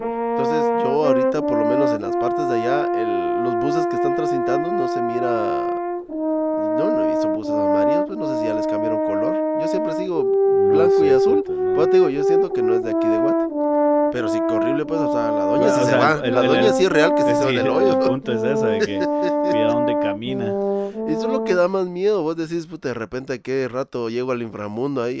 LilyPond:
\new Staff \with { instrumentName = "horn" } { \time 4/4 \tempo 4 = 89 ais4. c'8 d'4 f'4~ | f'1~ | f'4 dis'2 d'4 | dis'2. g'4~ |
g'4 fis'4 g'8 fis'8 e'4 | d'4 e'4 d'2 | c'4 d'4 c'4 a4 | d'2 g4 a4 | }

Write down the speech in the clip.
Entonces yo ahorita, por lo menos en las partes de allá, el, los buses que están transitando no se mira... No, no he visto buses amarillos, pues no sé si ya les cambiaron color. Yo siempre sigo no blanco y azul. no. Pues te digo, yo siento que no es de aquí de Guate. Pero sí, que horrible, pues, o sea, la doña Bueno, sí se sea, va. el- la el- doña el- sí es real que sí Eh, se va en el hoyo. El punto es ese, de que cuidado donde camina. Eso es lo que da más miedo. Vos decís, puta, de repente, ¿qué rato llego al inframundo ahí?